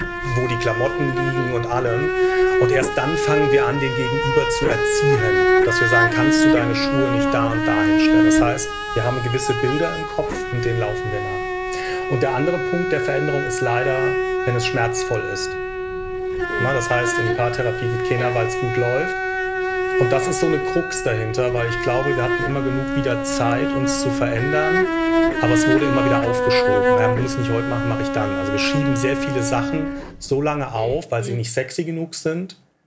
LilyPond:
\new Staff \with { instrumentName = "cello" } { \time 4/4 \tempo 4 = 64 f'2 fis'4 gis'4 | ais'4 gis'8 fis'8 f'8 dis'8 cis'4 | dis'4 gis'2 fis'4~ | fis'1~ |
fis'4. f'4 fis'4.~ | fis'2. f'4 | cis'2 fis'8 e'8 dis'8 cis'8 | b4 cis'2. | }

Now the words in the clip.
wo die Klamotten liegen und allem. Und erst dann fangen wir an, den Gegenüber zu erziehen, dass wir sagen, kannst du deine Schuhe nicht da und da hinstellen. Das heißt, wir haben gewisse Bilder im Kopf und denen laufen wir nach. Und der andere Punkt der Veränderung ist leider, wenn es schmerzvoll ist. Na, das heißt, in die Paartherapie geht keiner, weil es gut läuft. Und das ist so eine Krux dahinter, weil ich glaube, wir hatten immer genug wieder Zeit, uns zu verändern aber es wurde immer wieder aufgeschoben. Ja, muss nicht heute machen, mache ich dann. Also wir schieben sehr viele Sachen so lange auf, weil sie nicht sexy genug sind,